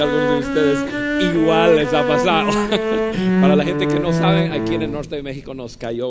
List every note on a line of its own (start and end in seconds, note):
0.00 0.42 B3
0.42 0.87 C#4
0.90 1.35 D4
1.35 1.80 A3
1.82 2.27 B3
2.28 2.69 G#3
2.69 3.14 A3
3.16 3.61 F#3
3.61 4.05 D3
4.05 4.49 E3
4.49 4.94 A2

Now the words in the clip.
a algunos de ustedes igual les ha pasado. Para la gente que no sabe, aquí en el norte de México nos cayó